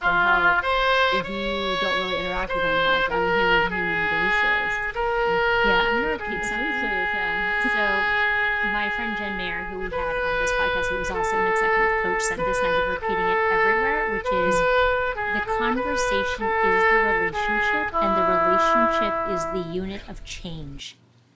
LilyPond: \new Staff \with { instrumentName = "oboe" } { \time 4/4 \tempo 4 = 97 f'4 c''4 cis''2 | c''4 ais'4 gis'2 | ais'2 gis'2~ | gis'1 |
b'2 a'2 | b'4 a'2 b'4~ | b'8 gis'8 a'8 b'4 a'4. | gis'4 e'2. | }